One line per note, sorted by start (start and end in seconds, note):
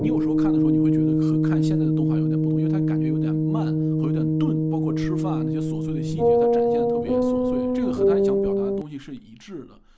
0.00 6.18 D#3
6.18 7.06 A#3
7.07 7.95 B3
7.96 8.82 G3